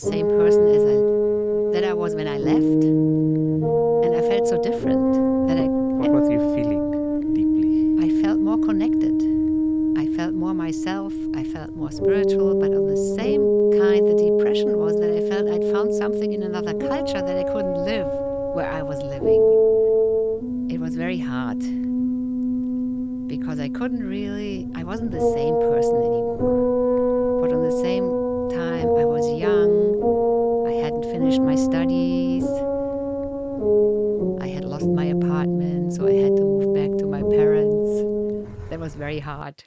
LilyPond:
\new Staff \with { instrumentName = "tuba" } { \time 4/4 \tempo 4 = 50 gis2 dis4 ais4 | c'4 d'4 dis'2~ | dis'2 g4 gis4~ | gis2 cis'2 |
a4 b2.~ | b4 ais4 b2 | ais8 gis8 ais4 c'4 cis'4 | gis8 fis8 f4 g4 gis4 | }